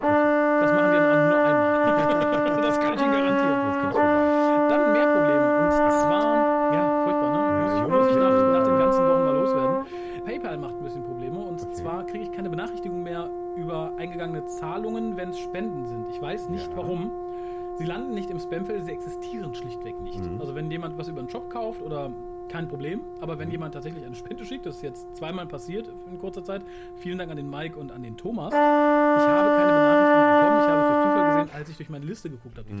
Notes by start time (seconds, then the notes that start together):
0.01 D4
2.96 C#4
3.96 D4
7.89 C4
9.84 F4
28.51 D4